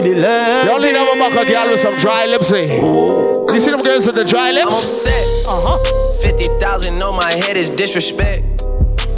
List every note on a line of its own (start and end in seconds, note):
0.00 1.34 A#4
1.34 2.71 C5
2.71 3.39 A#4
3.41 3.75 A4
3.76 4.10 G4
4.10 4.78 F4
4.78 5.46 A#4
5.48 6.16 C5
6.16 6.84 A#4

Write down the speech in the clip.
the You left. only never back a girl with some dry lips, eh? You see them girls with the dry lips? I'm upset. Uh-huh. 50,000 on my head is disrespect.